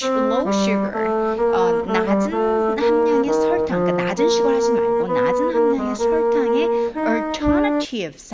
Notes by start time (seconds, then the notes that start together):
0.01 C4
0.44 G3
0.93 A3
1.36 A#3
1.87 A3
2.05 G3
2.30 A3
2.79 A#3
3.25 D#3
3.69 F3
4.16 A#3
5.06 B3
5.52 A#3
5.77 G#3
5.98 A#3
6.94 D#4
7.40 D4